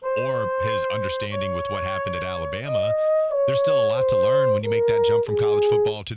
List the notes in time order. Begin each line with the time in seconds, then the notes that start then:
0.02 C5
1.30 C#5
2.65 D#5
3.31 C#5
3.95 C5
4.63 A#4
5.26 G#4